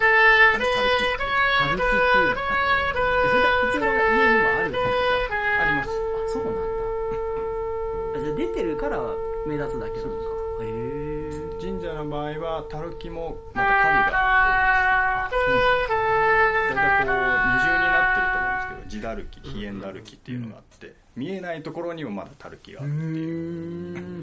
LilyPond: \new Staff \with { instrumentName = "oboe" } { \time 4/4 \tempo 4 = 102 a'4 b'4 cis''4 b'4 | cis''4 b'4. a'4. | b'4 gis'4 a'2~ | a'1~ |
a'1~ | a'2. g'4 | fis'2 b'4 a'4~ | a'8 g'8 fis'2. | }